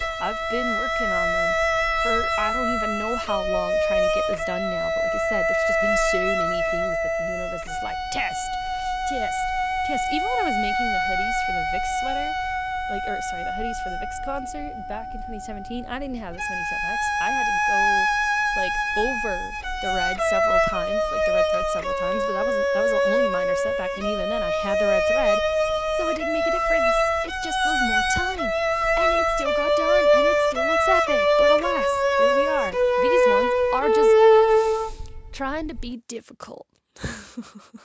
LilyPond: \new Staff \with { instrumentName = "violin" } { \time 4/4 \tempo 4 = 55 e''2. dis''4 | e''2. fis''4~ | fis''1~ | fis''2. gis''4~ |
gis''2 fis''8 e''8 dis''4 | cis''2 dis''2 | e''4 fis''4 e''4 d''4 | e''8 d''8 cis''4 b'4 a'4 | }